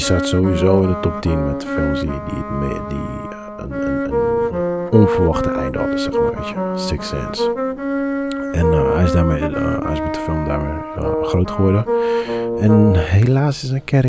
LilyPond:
\new Staff \with { instrumentName = "bassoon" } { \time 4/4 \tempo 4 = 147 cis'4 fis4 gis4 cis4 | cis'4 gis2.~ | gis4 cis'4 ais4 f4 | ais4 c'4 cis'4 ais8 gis8 |
fis4 gis4 ais8 c'8 cis'4~ | cis'4 ais4 c'4 d'16 cis'8. | dis'2. dis4 | gis4 ais4 ais,4 dis4 | }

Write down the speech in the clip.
staat sowieso in de top 10 met films die, die, die, die een, een, een onverwachte einde hadden, zeg maar, weet je. Six Sense. En hij is daarmee, hij is met de film daarmee groot geworden. En helaas is zijn